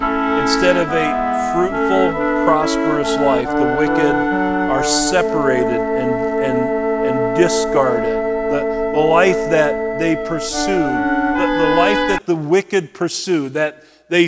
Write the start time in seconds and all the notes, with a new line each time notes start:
0.00 A3 C#4 E4 A4
0.86 G#3 B3 E5
1.69 A3 C#4 A4
2.12 B3 D4
2.56 C#4 E4
2.99 A3 C#4
3.42 D3 D4 F#5
3.83 E3
4.30 F#3
4.73 D3
5.13 A3 C#4 E5
10.49 D4 F#5
10.92 C#4
11.34 B3 B4 G#5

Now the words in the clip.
Instead of a fruitful, prosperous life, the wicked are separated and, and, and discarded. The, the life that they pursued, the, the life that the wicked pursued, that they